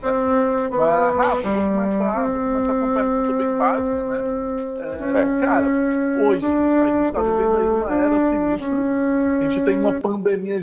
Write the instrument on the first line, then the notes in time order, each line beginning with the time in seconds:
bassoon
0.02 C4
0.70 B3
1.42 G3
2.13 C4
4.98 C#4
6.41 D4
7.14 A3
7.88 D4
8.59 C#4